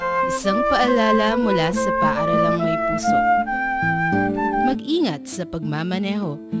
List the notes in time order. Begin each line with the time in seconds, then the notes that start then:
0.00 C5
0.43 D5
0.86 C5
1.29 B4
1.75 C5
2.14 D5
2.58 E5
3.02 F5
3.45 G5
4.35 A5
4.51 G5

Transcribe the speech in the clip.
Isang paalala mula sa paaralang may puso. Mag-ingat sa pagmamaneho.